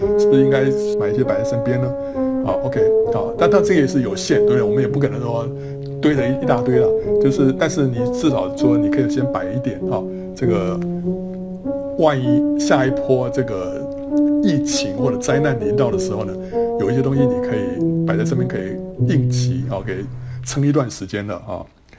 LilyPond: \new Staff \with { instrumentName = "tuba" } { \time 4/4 \tempo 4 = 98 gis2 cis'4. c'8 | cis'8 a8 ais8 gis8 fis4 gis4 | cis2 cis'8 b8 a8 gis8 | fis4 b8 cis'8 d'4 cis'4 |
fis4 f4 fis4 cis'4 | d'4 cis'2 d'4 | cis'8 b8 ais8 gis8 fis4 ais4 | b4 e4 fis4 b,4 | }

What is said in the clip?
是不是应该买一些摆在身边呢？啊，OK，啊，但但这个也是有限，对不对？我们也不可能说。堆了一一大堆了，就是，但是你至少说你可以先摆一点啊、这个万一下一波这个疫情或者灾难临到的时候呢，有一些东西你可以摆在身边，可以应急啊，可以撑一段时间的啊、